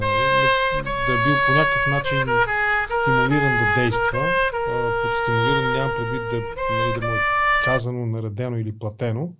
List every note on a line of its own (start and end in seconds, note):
0.00 0.82 C5
0.85 2.04 C#5
2.04 2.25 C5
2.26 2.46 A#4
2.46 2.87 G#4
2.89 3.29 A#4
3.29 3.91 G#4
3.91 4.11 A#4
4.13 4.52 C5
4.52 6.56 A#4
6.56 6.97 C5
7.01 7.80 D5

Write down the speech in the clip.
Нали, на- да е бил по някакъв начин стимулиран да действа. Под стимулиран нямам предвид да, нали, да му е казано, наредено или платено.